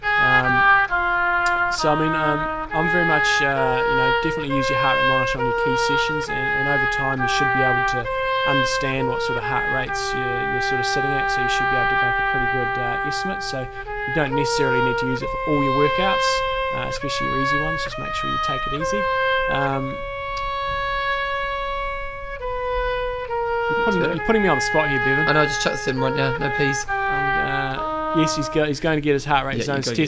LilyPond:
\new Staff \with { instrumentName = "oboe" } { \time 4/4 \tempo 4 = 67 gis'8 g'8 f'4 dis'4 gis'4 | ais'4 c''4 ais'4 gis'4 | g'4 c''4 ais'8 gis'8 g'4~ | g'2.~ g'8 gis'8 |
ais'4 c''2 cis''4 | dis''4 c''4 cis''2~ | cis''4 b'4 ais'4 gis'4~ | gis'4 ais'8 gis'8 g'4 dis'4 | }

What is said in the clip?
Um, so I mean, um, I'm very much uh, you know definitely use your heart rate monitor on your key sessions, and, and over time you should be able to understand what sort of heart rates you're, you're sort of sitting at. So you should be able to make a pretty good uh, estimate. So you don't necessarily need to use it for all your workouts, uh, especially your easy ones. Just make sure you take it easy. Um, you're putting you're putting me on the spot here, Bevan. I know. I just chucked this in right now. No peas. Uh, yes, he's go, he's going to get his heart rate Yeah, zones gotta get it